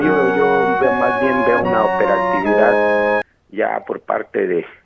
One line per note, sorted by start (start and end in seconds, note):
0.00 0.80 F#3
0.00 0.39 C#4
0.00 0.80 A#4
0.00 0.81 F#5
0.39 1.20 F#4
0.80 1.61 C#4
0.80 2.42 C#5
0.80 1.62 G#5
1.22 1.62 F4
1.61 2.42 F#3
1.61 2.02 F#4
1.61 2.45 A#5
2.02 2.42 F4
2.42 3.22 G#3
2.42 3.22 D#4
2.42 3.22 C5
2.42 3.22 G#5